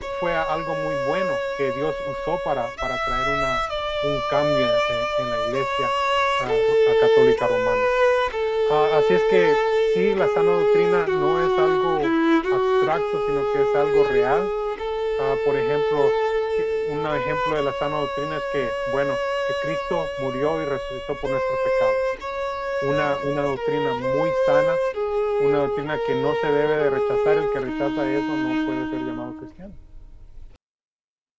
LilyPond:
\new Staff \with { instrumentName = "violin" } { \time 4/4 \tempo 4 = 65 cis''2. e''4 | d''2 cis''4 a'4 | b'4 a'2 gis'4 | fis'4 e'8 fis'8 gis'2 |
a'2~ a'8 b'8 cis''4~ | cis''2. c''4 | cis''4. ais'8 c''4 gis'4 | ais'4 gis'4 dis'2 | }